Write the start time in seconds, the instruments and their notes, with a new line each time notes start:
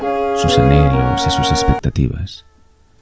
0.00 trombone C#4, tuba C#4, violin G#4, flute F5
0.46 tuba B3
0.90 tuba A#3, violin A#4, flute F#5